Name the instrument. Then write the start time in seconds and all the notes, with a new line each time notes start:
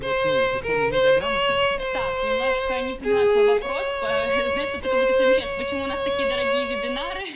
violin
0.02 C5
0.62 A#4
0.91 C5
1.20 C#5
1.78 C5
3.03 G#4
3.61 C#5
4.82 C5
5.40 C#5